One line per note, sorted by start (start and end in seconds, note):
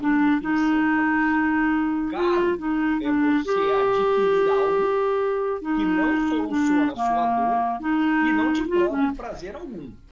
0.00 0.41 D4
0.41 2.14 D#4
2.14 2.58 F4
2.58 3.00 D#4
3.00 3.44 D4
3.44 5.61 G4
5.61 6.48 D#4
6.48 6.91 D4
6.95 7.80 A#3
7.80 8.67 D#4
8.67 8.89 F4
8.89 9.11 C#4